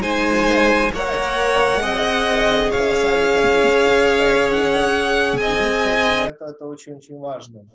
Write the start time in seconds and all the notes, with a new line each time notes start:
0.00 G#3 D#4 C5 G#5
0.92 A#3 A#4 C#5 F#5
1.81 C4 G#4 D#5
2.70 C#4 C#5 F5
4.50 F#5
5.37 C4 D#5 G#5